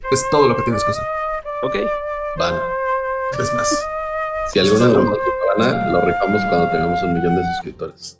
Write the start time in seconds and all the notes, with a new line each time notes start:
0.03 C5
0.70 D5
0.93 D#5
1.44 D5
2.37 C5
3.32 D5
3.80 D#5
4.55 C#5
4.78 C5
5.71 F5
7.14 F#5